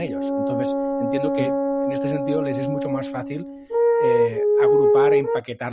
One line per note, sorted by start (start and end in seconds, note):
0.00 3.70 C#4
3.70 4.32 A#4
4.32 5.24 G#4
5.24 5.39 A#4